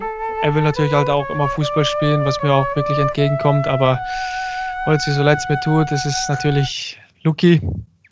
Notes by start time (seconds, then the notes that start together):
0.00 A4
0.75 B4
1.18 C#5
1.60 D5
2.39 C#5
2.74 D5
3.16 E5
3.93 F#5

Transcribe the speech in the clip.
Er will natürlich halt auch immer Fußball spielen, was mir auch wirklich entgegenkommt. Aber Holz, so leid es mir tut, das ist natürlich Luki.